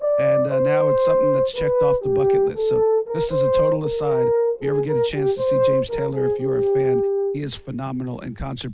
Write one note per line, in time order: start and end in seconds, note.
0.00 0.50 D5
0.50 1.52 C5
1.54 2.01 B4
2.01 2.52 G4
2.54 3.06 A4
3.06 3.29 A#4
3.29 3.81 C5
3.81 4.58 A#4
4.61 4.86 G#4
4.87 5.12 A#4
5.13 5.36 G4
5.36 5.87 C5
5.89 6.13 A#4
6.13 6.38 G#4
6.38 7.41 G4